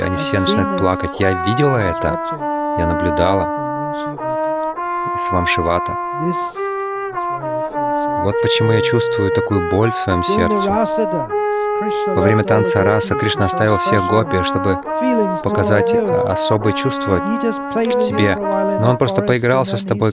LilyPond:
\new Staff \with { instrumentName = "trombone" } { \time 4/4 \tempo 4 = 101 cis'2 fis'4 e'4 | d'2. dis'4 | f'2. g'4 | f'8 dis'8 d'4 ais'2 |
gis'8 fis'8 f'4 dis'4 gis'4~ | gis'4 ais'4 gis'8 fis'8 f'4 | cis'4 dis'4 gis8 ais8 b8 dis'8 | cis'2 b8 cis'8 dis'4 | }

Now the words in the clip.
они все начинают плакать. Я видела это, я наблюдала из Вамшивата. Вот почему я чувствую такую боль в своем сердце. Во время танца раса Кришна оставил всех гопи, чтобы показать особые чувства к тебе. Но он просто поигрался с тобой